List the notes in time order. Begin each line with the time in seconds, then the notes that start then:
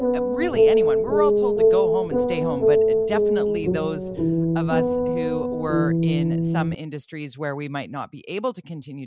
0.00 B3
0.54 A3
1.08 G#3
1.56 A3
2.11 B3
2.60 A3
3.10 G#3
3.64 F#3
4.17 E3
4.69 B3
5.68 E3